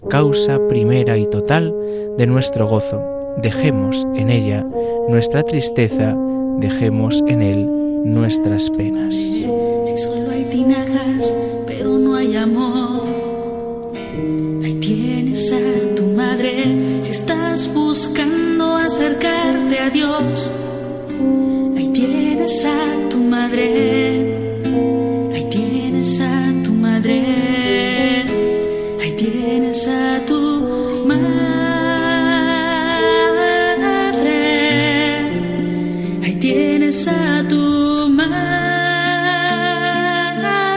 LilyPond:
\new Staff \with { instrumentName = "tuba" } { \time 4/4 \tempo 4 = 51 gis2 cis'4 c'4 | ais4 c'4 d'4 dis'4 | ais4 c'8 ais8 gis4 ais4 | dis4 gis2. |
ais8 c'8 cis'4 c'4 ais4 | a4 ais4 f4 c'8 g16 c'16 | gis4 ais4 b4 c'4 | a4 ais4 f4 g8 f8 | }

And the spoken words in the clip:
causa primera y total de nuestro gozo. Dejemos en ella nuestra tristeza, dejemos en él nuestras penas. Si solo hay tinajas, pero no hay amor. Ahí tienes a tu madre, si estás buscando acercarte a Dios. Ahí tienes a tu madre, ahí tienes a tu madre, ahí tienes a tu madre. Tienes a tu madre,